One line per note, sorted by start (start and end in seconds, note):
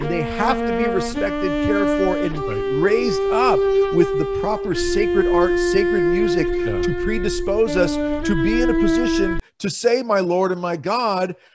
0.02 1.14 A#3
1.14 2.32 D4
2.35 4.71 G4
4.73 7.65 F4
7.65 8.22 D4
8.22 9.40 E4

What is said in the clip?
And they have to be respected, cared for, and Right. raised up with the proper sacred art, sacred music Yeah. to predispose us to be in a position to say, My Lord and my God,